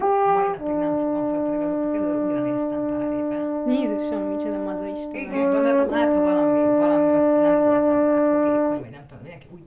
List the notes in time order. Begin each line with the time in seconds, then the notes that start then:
0.00 G4
0.58 D4
5.29 C#4
5.89 D4